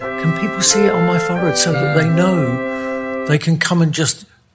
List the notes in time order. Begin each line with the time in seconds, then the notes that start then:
0.00 C4 G4 C5 E5
0.68 A3 A4 F5
1.35 B3 G4 D5 G5
1.73 F5
2.06 C4 C5 E5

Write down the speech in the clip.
Can people see it on my forehead so that they know they can come and just